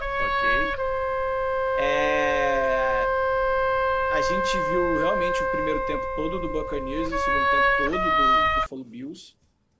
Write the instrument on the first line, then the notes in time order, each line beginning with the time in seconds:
oboe
0.00 C#5
0.77 C5
7.10 C#5
7.91 D#5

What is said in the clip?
ok. É... A gente viu realmente o primeiro tempo todo do Buccaneers e o segundo tempo todo do Buffalo Bills.